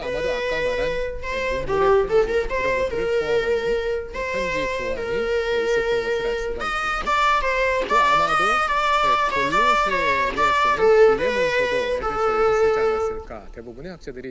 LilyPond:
\new Staff \with { instrumentName = "viola" } { \time 4/4 \tempo 4 = 145 b'2. c''4 | g'4 a'8 ais'8 c''4 ais'4~ | ais'2 c''2 | ais'1 |
dis''4 d''4 c''4 d''4 | dis''4 d''4. cis''8 d''4 | cis''4 d''4 a'4 b'4~ | b'4 a'2. | }